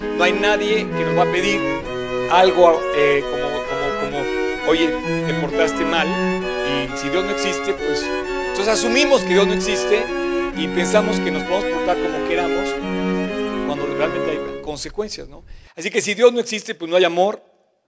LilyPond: <<
  \new Staff \with { instrumentName = "violin" } { \time 4/4 \tempo 4 = 131 gis'2 b'4 cis''4 | dis''2 cis''4 dis''4 | e''4 fis''2 gis''8 fis''8 | e''4 a''4 gis''4 f''4~ |
f''4 fis''8 gis''8 a''4 gis''4 | a''4 gis''2 fis''4~ | fis''2. f''4 | dis''2 cis''2 | }
  \new Staff \with { instrumentName = "violin" } { \time 4/4 dis'2 gis'4. ais'8 | b'2 cis''4 b'4~ | b'4 ais'4 b'2 | a'8 b'8 cis''4 d''4 cis''4~ |
cis''4 a'8 b'8 cis''2~ | cis''4 d''4 cis''4 ais'4~ | ais'4 b'4 a'8 gis'4. | ais'4 gis'8 fis'8 f'2 | }
  \new Staff \with { instrumentName = "viola" } { \time 4/4 b2. e'4 | fis'1 | gis'4 fis'4 dis'4 e'8 dis'8 | cis'4 fis'2 gis'4~ |
gis'4 fis'2 f'4 | fis'2 f'4 cis'4~ | cis'4 dis'2 cis'4~ | cis'4 c'4 gis2 | }
  \new Staff \with { instrumentName = "cello" } { \time 4/4 gis4. fis8 e4 cis4 | b,4 b4 ais4 b4 | ais8 gis8 dis'4 b4 e4 | a8 gis8 fis4 b4 cis'4~ |
cis'4 d'4 cis'8 b8 cis'4 | fis4 b4 cis'4 fis4~ | fis4 b4 c'4 cis'4 | fis4 gis4 cis2 | }
>>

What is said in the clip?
no hay nadie que nos va a pedir algo eh, como, como, como, oye, te portaste mal. Y si Dios no existe, pues entonces asumimos que Dios no existe y pensamos que nos podemos portar como queramos cuando realmente hay consecuencias, ¿no? Así que si Dios no existe, pues no hay amor,